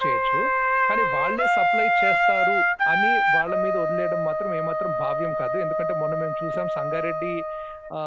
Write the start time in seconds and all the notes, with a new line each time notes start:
0.00 C5
1.37 F5
2.78 G5
3.45 D#5